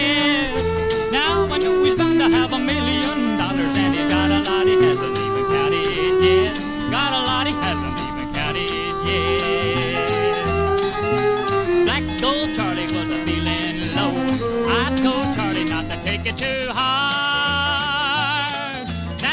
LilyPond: \new Staff \with { instrumentName = "viola" } { \time 4/4 \tempo 4 = 121 d'4 a'4. g'8 fis'4 | e'4 d'2 cis'4 | d'4 fis'4 g'2 | fis'4 d'2.~ |
d'4 g'2. | gis'4 g'4 gis'4 g'8 f'8 | dis'1 | cis'8 c'8 ais4 c'8 cis'8 dis'4 | }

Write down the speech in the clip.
Now I know he's bound to have a million dollars, and he's got a lot he hasn't even counted yet. Got a lot he hasn't even counted yet. Black Gold Charlie was a feeling low. I told Charlie not to take it too hard.